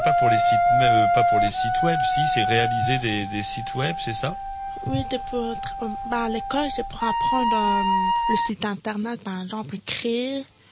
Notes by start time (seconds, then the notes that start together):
0.00 F5
1.50 F#5
2.99 G5
6.99 A#5